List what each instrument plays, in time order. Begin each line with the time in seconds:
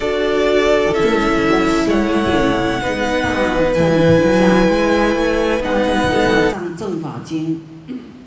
0.00 cello D4, viola F#4, violin A4 D5
0.93 cello C#4, viola E4, violin E5
1.86 cello A3, violin C#5 F#5
2.82 cello B3, viola D#4, violin B4
3.74 cello E3, viola E4, violin G#5
4.24 cello F#3
4.68 cello G#3
5.15 cello A3
5.60 cello B3, viola D#4, violin F#5
6.09 violin A4